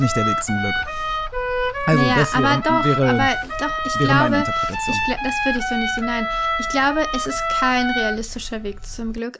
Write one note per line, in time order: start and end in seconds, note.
0.00 0.43 E5
0.47 0.86 F#5
0.86 1.28 D#5
1.32 1.73 B4
1.73 2.16 C#5
2.20 2.61 D#5
2.61 3.01 E5
3.01 3.44 F#5
3.49 4.31 D#5
4.31 4.72 E5
4.72 5.15 A5
5.16 5.59 G#5
5.59 6.01 F#5
6.01 6.86 E5
6.87 7.28 D#5
7.28 7.71 E5
7.74 8.16 F#5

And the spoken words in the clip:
nicht der Weg zum Glück. Also naja, das wäre, aber doch, wäre, aber doch, ich glaube, Interpretation. ich, das würde ich so nicht sehen. Nein, ich glaube, es ist kein realistischer Weg zum Glück,